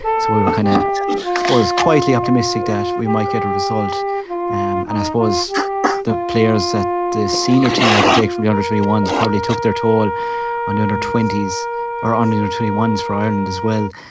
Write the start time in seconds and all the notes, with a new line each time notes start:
0.02 A4
0.60 G4
1.20 F4
3.02 G4
4.25 F4
4.85 D#4
5.15 F4
5.45 G4
6.04 F4
8.47 A#4